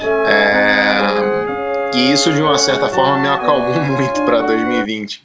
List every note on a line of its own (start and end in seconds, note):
0.00 0.51 A3
0.00 0.50 C#4
0.00 0.50 E5
0.00 0.48 G#5
0.50 1.00 C4
0.50 0.95 D#4
0.50 0.97 D#5
0.50 0.98 F#5
0.95 1.48 G#3
0.95 2.40 G#4
0.95 1.45 C5
0.95 1.22 G#5
1.22 1.46 F#5
1.46 2.44 C#4
1.46 3.40 C#5
1.46 2.42 F5
2.42 2.66 A3
2.42 2.91 C#4
2.42 2.91 F#5
2.66 2.90 G#3
2.91 3.40 F#3
2.91 3.87 F#4
2.91 3.39 A5
3.39 3.88 B3
3.39 3.88 D5
3.39 4.36 G#5
3.88 4.12 C#4
3.88 4.36 F4
3.88 4.37 C#5
4.13 4.85 D4
4.37 4.85 F#4
4.37 4.62 A4
4.37 4.85 F#5
4.63 4.85 B4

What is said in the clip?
É, e isso, de uma certa forma, me acalmou muito para 2020.